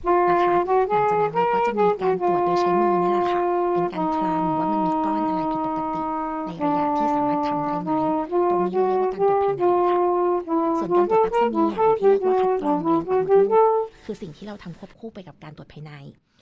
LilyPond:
\new Staff \with { instrumentName = "saxophone" } { \time 4/4 \tempo 4 = 138 f'4. fis'8 gis'4 ais'4 | gis'8 fis'8 f'2.~ | f'4 dis'2.~ | dis'2. d'4~ |
d'2 dis'4 f'4 | fis'4 g'4 f'2 | e'4 f'8 a'8 ais'8 e'8 a'8 g'8 | fis'4 d'8 e'8 fis'8 g'8 a'4 | }